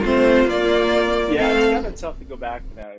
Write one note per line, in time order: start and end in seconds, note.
0.00 0.45 A3
0.00 0.49 C4
0.00 1.33 F4
0.00 0.49 C5
0.45 1.34 A#3
0.45 1.37 A#3
0.45 1.38 D5
1.36 1.82 A3
1.36 1.81 C4
1.36 1.80 A4
1.36 1.82 F5